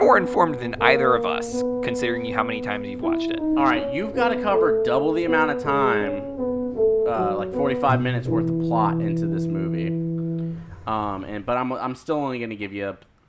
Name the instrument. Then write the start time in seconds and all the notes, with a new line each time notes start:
tuba
0.00 B3
0.79 A#3
1.51 B3
3.02 E4
3.38 D#4
3.76 C#4
4.16 B3
4.50 A3
5.27 B3
5.65 G#3
6.00 C#4
6.37 B3
6.76 A3
7.16 F#3
7.53 B3
7.88 B2
8.27 E3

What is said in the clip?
more informed than either of us, considering you how many times you've watched it. All right, you've got to cover double the amount of time, uh, like 45 minutes worth of plot into this movie. Um, and but I'm I'm still only going to give you